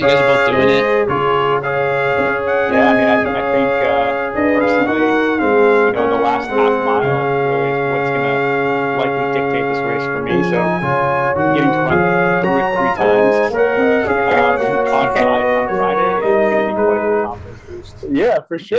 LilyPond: <<
  \new Staff \with { instrumentName = "trumpet" } { \time 4/4 \tempo 4 = 111 f''4 dis''4 cis''4 f''4~ | f''8 fis''8 gis''4 f''2 | dis''8 f''8 fis''4 f''4 fis''4~ | fis''4 f''2.~ |
f''2. gis''4~ | gis''4 fis''4 f''4 ais''4 | gis''4 fis''4 f''4 fis''8 f''8 | dis''4 cis''4 dis''4 b'4 | }
  \new Staff \with { instrumentName = "horn" } { \time 4/4 cis''4 c''4 gis'4 cis''4~ | cis''4 dis''4 cis''2 | b'4 ais'4 gis'4 ais'4 | gis'1~ |
gis'1 | cis''4. c''8 cis''2 | c''4 cis''8 dis''8 cis''2~ | cis''8 b'8 ais'2 gis'4 | }
  \new Staff \with { instrumentName = "trombone" } { \time 4/4 gis'2 f'4 gis'4~ | gis'1~ | gis'4 fis'4 c'4 cis'4 | c'4 cis'2.~ |
cis'2.~ cis'8 dis'8 | f'4 fis'4 gis'4 fis'8 f'8 | dis'4 ais'4 gis'4 fis'4~ | fis'2 dis'2 | }
  \new Staff \with { instrumentName = "tuba" } { \time 4/4 cis'4 gis4 cis2 | cis'4 c'4 cis'2 | d'4 dis'4 gis4 ais4 | gis4 cis2.~ |
cis2. f4 | cis4 dis4 f4 fis4 | gis4 ais8 c'8 cis'8 b8 ais4 | b4 fis4 g4 gis4 | }
>>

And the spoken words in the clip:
You guys are both doing it. Yeah. Yeah, I mean, I, I think uh, personally, you know, the last half mile really is what's going to likely dictate this race for me. So getting to run through it three times um, on, Fri- on Friday is going to be quite the confidence boost. Yeah, for sure.